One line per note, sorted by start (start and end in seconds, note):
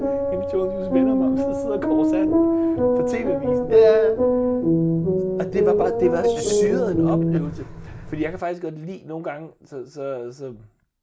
0.00 0.90 C#4
0.90 1.36 C4
1.36 1.82 C#4
1.82 2.28 D#4
2.30 2.77 E4
2.77 3.23 B3
3.24 3.43 C#4
3.43 3.67 B3
3.69 4.16 A3
4.17 4.62 B3
4.62 5.04 E3
5.04 5.50 F#3
5.54 5.77 G#3
5.78 6.01 A#3
6.01 6.20 B3
6.20 6.43 A#3
6.44 6.68 G#3
6.68 6.91 F#3
6.94 7.40 E3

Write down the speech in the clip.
hende Jones venner mig så sidder Kåre Sand for TV-avisen. Ja, Og det var bare, det var syret en oplevelse. Fordi jeg kan faktisk godt lide nogle gange, så, så, så